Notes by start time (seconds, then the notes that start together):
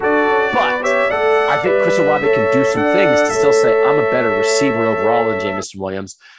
0.00 D4 F#4 A4 D5
0.28 C#4
0.53 B3 B4
0.82 G4 C#5 E5
1.08 A3 A4 D5 F#5
1.65 G3 B4 E5
2.21 A3 A4 C#5
2.73 D4 D5 F#5
3.29 A3 C#5 E5